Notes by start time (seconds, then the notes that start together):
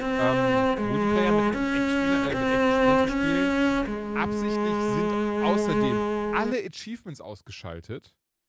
0.00 C4
0.77 G#3
1.53 C#4
2.33 C4
3.08 C#4
3.86 G#3